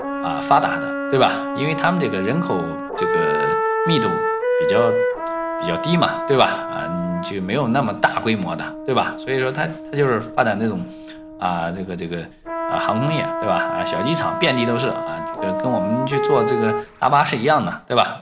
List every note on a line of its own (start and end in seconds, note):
0.00 2.93 C#4
2.97 4.41 A4
4.41 5.14 B4
5.16 7.34 E4
7.34 12.45 D#4
12.45 15.37 E4
15.37 16.10 D#4
16.10 16.84 G#4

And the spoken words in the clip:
啊发达的，对吧？因为他们这个人口这个密度比较。比较低嘛，对吧？啊，你就没有那么大规模的，对吧？所以说它它就是发展这种，啊，这个这个啊航空业，对吧？啊，小机场遍地都是啊，这个跟我们去坐这个大巴是一样的，对吧？